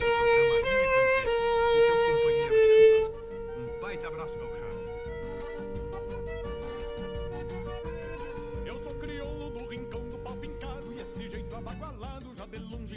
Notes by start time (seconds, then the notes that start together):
0.00 A#4
0.63 C5
1.24 A#4
2.48 A4
3.10 A#4